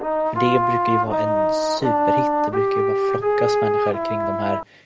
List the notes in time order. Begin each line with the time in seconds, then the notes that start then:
0.00 D#4
0.35 F4
1.09 D#4
1.82 D4
2.52 G4
3.21 G#4
3.92 E4